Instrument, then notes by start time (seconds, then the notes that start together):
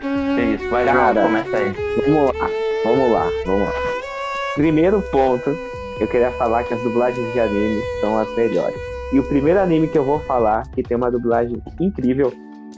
violin
0.02 C#4
0.58 F#4
1.15 E4
1.44 F#4
1.75 G#4
2.32 A4
3.44 B4
4.01 C#5
4.62 B4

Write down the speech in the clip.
Que isso, vai, Cara. João, começa aí. Vamos lá, vamos lá, vamos lá. Primeiro ponto, eu queria falar que as dublagens de anime são as melhores. E o primeiro anime que eu vou falar, que tem uma dublagem incrível,